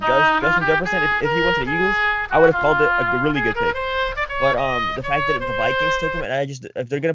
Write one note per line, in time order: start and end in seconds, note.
0.01 0.41 D#4
0.41 0.60 F4
0.60 0.81 G4
0.84 1.23 G#4
1.23 1.65 A#4
1.66 2.28 G#4
2.29 2.50 F#4
2.52 3.34 F4
3.34 3.55 G#4
3.55 3.73 A#4
3.73 4.15 C5
4.16 4.26 D5
4.28 4.56 C#5
4.56 4.98 D#5
5.03 5.40 C#5
5.40 6.23 C5